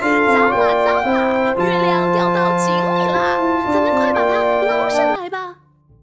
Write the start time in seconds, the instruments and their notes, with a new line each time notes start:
0.00 tuba D4, trombone F4, horn A4, trumpet F5
0.26 tuba C4
0.51 tuba A#3, horn D5, trumpet G5
1.04 tuba C4, trombone E4, horn C5
1.56 tuba F3, trombone F4, trumpet A5
3.13 tuba F4
3.37 tuba E4
3.64 tuba D4, horn D5
3.91 tuba C4
4.14 tuba A#3, trumpet G5
4.69 trombone E4
4.92 trombone D4